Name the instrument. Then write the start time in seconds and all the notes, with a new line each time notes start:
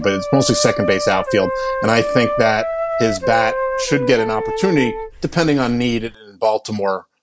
flute
0.00 D5
1.26 C5
1.88 D5
2.55 E5
3.21 C5
3.85 B4
4.16 A4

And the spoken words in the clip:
But it's mostly second base outfield, and I think that his bat should get an opportunity depending on need in Baltimore